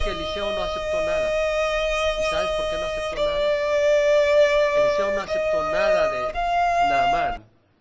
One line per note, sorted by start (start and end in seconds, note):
0.00 3.15 D#5
3.16 5.26 D5
5.27 6.33 D#5
6.34 7.37 F5